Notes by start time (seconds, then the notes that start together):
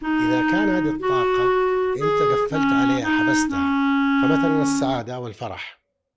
0.01 D#4
0.99 F#4
1.97 G#4
2.50 C#4
3.01 D#4
3.48 C#4